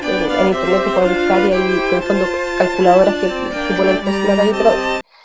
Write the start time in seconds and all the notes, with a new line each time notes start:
0.00 B3 D4 D5 G5
0.29 F5
0.51 C4 G4 C5 E5
1.03 D4 F4 F5
1.28 B4
1.51 E4 G4 C5 G5
2.00 F4 A5
2.80 E4
3.00 D4 D5
3.28 C4
3.51 A#3 D4 G5
3.77 A3
4.02 G3 G4 A#5
4.51 C4 D#5 A5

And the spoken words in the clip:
En, internet tú puedes buscar y hay, en el fondo, calculadoras que tú pones el peso y la talla y te lo dice.